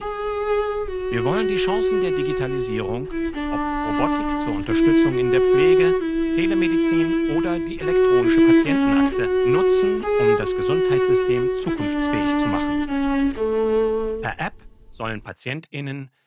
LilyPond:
\new Staff \with { instrumentName = "viola" } { \time 4/4 \tempo 4 = 135 gis'2 fis'2~ | fis'2. e'8 d'8~ | d'2~ d'8 e'4 fis'8~ | fis'4. e'2~ e'8~ |
e'4. fis'4 e'4 cis'8~ | cis'8 fis'2 gis'4 fis'8~ | fis'2~ fis'16 e'16 d'4.~ | d'4 cis'4 a2 | }